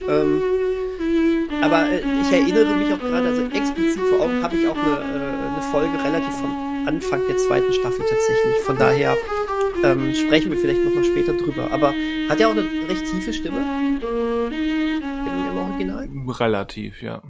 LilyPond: \new Staff \with { instrumentName = "viola" } { \time 4/4 \tempo 4 = 120 fis'2 e'4 d'4 | cis'4 d'4 b4 cis'8 e'8 | fis'8 b8 e'8 d'8 cis'2~ | cis'2 fis'2 |
a'4~ a'16 g'16 a'8 ais'8 gis'8 g'8 f'8 | dis'4 f'2 dis'4~ | dis'2. cis'4 | ais4 dis'4 cis'2 | }